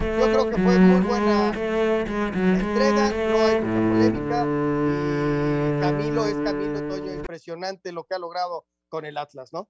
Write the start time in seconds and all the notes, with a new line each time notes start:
0.00 A3
0.56 F#3
1.01 G#3
1.54 A3
2.07 G#3
2.33 F#3
2.61 G#3
3.11 A3
3.62 A2
4.13 D3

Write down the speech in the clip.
Yo creo que fue muy buena la entrega, no hay mucha polémica y Camilo es Camilo Toño, impresionante lo que ha logrado con el Atlas, ¿no?